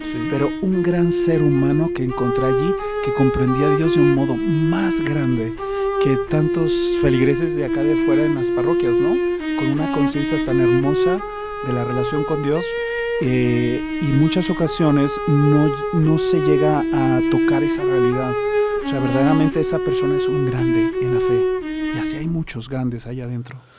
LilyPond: \new Staff \with { instrumentName = "viola" } { \time 4/4 \tempo 4 = 86 dis'4 f'2 g'4 | gis'4 g'8 f'8 e'2 | g'4 f'2 e'4 | f'4. dis'8 cis'8 dis'8 f'8 fis'8 |
gis'2 ais'4 dis'4~ | dis'4 gis'2 fis'4 | e'4. fis'8 gis'4 cis'4 | fis'4. e'8 fis'4 dis'4 | }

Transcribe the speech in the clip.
pero un gran ser humano que encontré allí, que comprendía a Dios de un modo más grande que tantos feligreses de acá de fuera en las parroquias, ¿no? Con una conciencia tan hermosa de la relación con Dios eh, y muchas ocasiones no, no se llega a tocar esa realidad. O sea, verdaderamente esa persona es un grande en la fe. Y así hay muchos grandes allá adentro.